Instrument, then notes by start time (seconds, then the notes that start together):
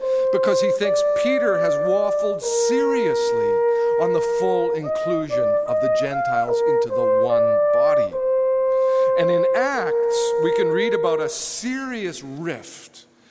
horn
0.00 C5
0.81 D5
2.42 A#4
4.82 D#5
5.29 D5
5.66 D#5
6.10 F5
6.48 A#4
6.89 C5
7.29 D5
8.11 C5
9.74 A#4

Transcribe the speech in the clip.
because he thinks Peter has waffled seriously on the full inclusion of the Gentiles into the one body. And in Acts, we can read about a serious rift